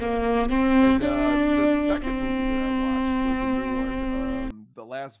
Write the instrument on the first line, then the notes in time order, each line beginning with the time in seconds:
viola
0.00 A#3
0.49 C4
1.00 D4
2.01 C4